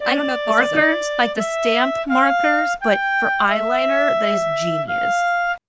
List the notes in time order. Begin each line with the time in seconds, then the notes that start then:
0.00 D5
1.37 E5
2.08 F5
2.80 G5
3.48 E5
4.86 F5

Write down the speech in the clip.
I don't know is a- markers like the stamp markers, but for eyeliner, that is genius.